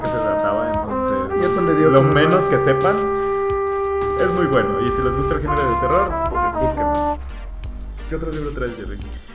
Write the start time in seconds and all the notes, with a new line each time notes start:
0.00 D#4
0.89 C4
1.29 G4
5.46 F4
6.09 E4
6.34 F4
6.53 D#4
6.75 D4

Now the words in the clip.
qué se trataba, entonces Y lo- eso le dio lo menos más- que sepan es muy bueno. Y si les gusta el género de terror, eh, búsquenlo. ¿Qué otro libro traes, Jerry?